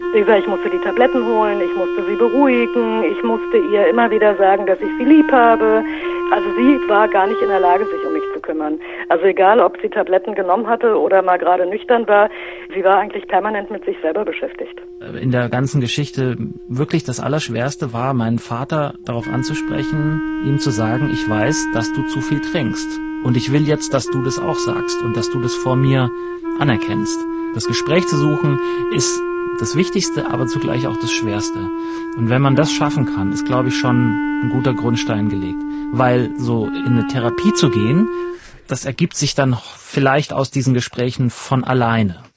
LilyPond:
\new Staff \with { instrumentName = "clarinet" } { \time 4/4 \tempo 4 = 50 f'1 | dis'4 f'4 g'4 f'4~ | f'1~ | f'1 |
dis'1 | f'2 e'4 f'4~ | f'4 e'2 d'4~ | d'2~ d'8 cis'8 f'4 | }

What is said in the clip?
Wie gesagt, ich musste die Tabletten holen, ich musste sie beruhigen, ich musste ihr immer wieder sagen, dass ich sie lieb habe. Also sie war gar nicht in der Lage, sich um mich zu kümmern. Also egal, ob sie Tabletten genommen hatte oder mal gerade nüchtern war, sie war eigentlich permanent mit sich selber beschäftigt. In der ganzen Geschichte wirklich das Allerschwerste war, meinen Vater darauf anzusprechen, ihm zu sagen, ich weiß, dass du zu viel trinkst. Und ich will jetzt, dass du das auch sagst und dass du das vor mir anerkennst. Das Gespräch zu suchen ist das Wichtigste, aber zugleich auch das Schwerste. Und wenn man das schaffen kann, ist, glaube ich, schon ein guter Grundstein gelegt. Weil so in eine Therapie zu gehen, das ergibt sich dann vielleicht aus diesen Gesprächen von alleine.